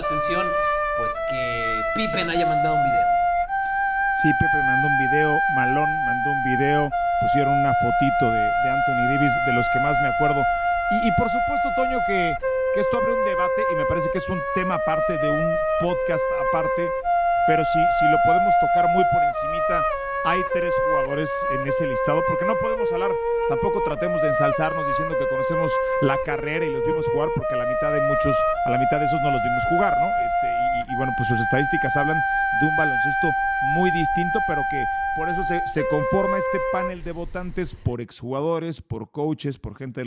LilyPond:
\new Staff \with { instrumentName = "flute" } { \time 4/4 \tempo 4 = 52 d''4 e''4 f''4 g''4~ | g''2 f''2~ | f''2~ f''8. c''4~ c''16~ | c''16 cis''8 dis''4 c''4 f''4~ f''16~ |
f''8. dis''8 cis''8 c''8 cis''8 c''4 ais'16~ | ais'8. dis''8 cis''8 c''4 ais'4 dis''16~ | dis''8. f''2 g''4~ g''16~ | g''2. c''4 | }